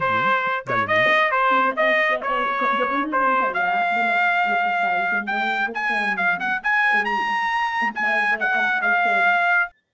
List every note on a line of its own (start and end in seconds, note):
0.00 0.65 C5
0.67 0.87 C#5
0.87 1.31 D#5
1.31 1.75 C5
1.76 2.20 D#5
2.21 3.10 C#5
3.12 3.54 C5
3.54 5.26 F5
5.26 5.70 G5
5.74 6.16 G#5
6.16 6.38 F5
6.39 6.61 F#5
6.63 7.04 G#5
7.04 7.93 A#5
7.94 8.38 G#5
8.39 8.81 F#5
8.81 9.69 F5